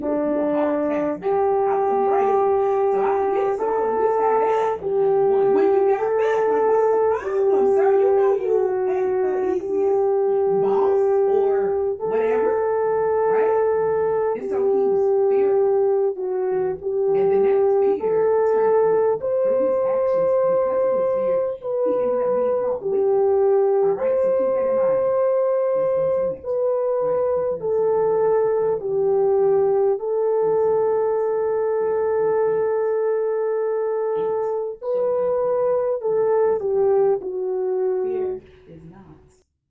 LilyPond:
\new Staff \with { instrumentName = "horn" } { \time 4/4 \tempo 4 = 50 d'4 g'2 a'4 | g'4 a'4 g'4 fis'4 | g'2 a'2 | g'4. fis'8 g'4 a'4 |
c''2 b'4 g'4 | c''2 b'4 a'4 | g'4 a'2.~ | a'4 b'4 a'8 g'8 fis'4 | }